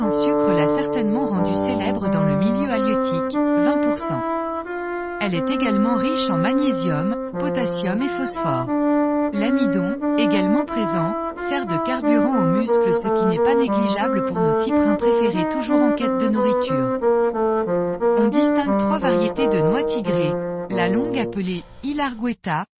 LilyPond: \new Staff \with { instrumentName = "bassoon" } { \time 4/4 \tempo 4 = 90 d2 g,4 g4 | c'4 d'4 e'4 f'4 | c'2. f4 | f'8 e'8 d'4 cis'4 d'4 |
e'4 f'8 e'8 d'8 c'8 ais8 a8 | ais8 g8 c'8 a8 d'8 ais8 dis'8 d'8 | c'8 b8 c'8 ais8 a8 f8 ais8 d'8 | g8 f8 dis4 f4 ais,4 | }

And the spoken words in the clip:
en sucre l'a certainement rendue célèbre dans le milieu halieutique, 20%. Elle est également riche en magnésium, potassium et phosphore. L'amidon, également présent, sert de carburant aux muscles ce qui n'est pas négligeable pour nos cyprins préférés toujours en quête de nourriture. On distingue trois variétés de noix tigrées, la longue appelée Ilargueta,